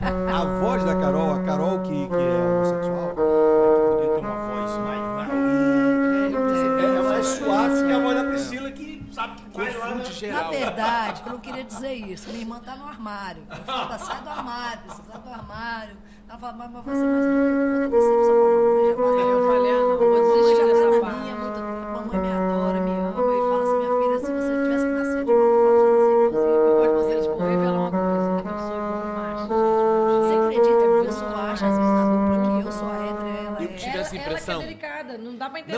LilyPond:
\new Staff \with { instrumentName = "bassoon" } { \time 4/4 \tempo 4 = 57 fis2 f4 dis4 | gis4 cis'4 c'4 cis'4 | gis1~ | gis1 |
cis'4 ais4 b4 ais4 | gis4 fis4 b4 cis'4 | ais4 dis4 f8 fis8 gis4 | a4 ais8 gis8 g4 gis4 | }